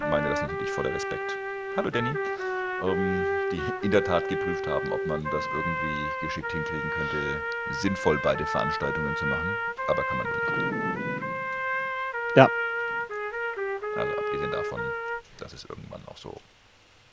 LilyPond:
\new Staff \with { instrumentName = "trumpet" } { \time 4/4 \tempo 4 = 126 d'4 g'2. | a'8 g'8 fis'4 g'4. fis'8 | g'2. c''4~ | c''4. ais'2~ ais'8~ |
ais'8 c''4 a'4 ais'4.~ | ais'8 c''4 ais'4 a'8 b'8 c''8~ | c''4. ais'2 gis'8 | ais'8 g'8 gis'2 ais'4 | }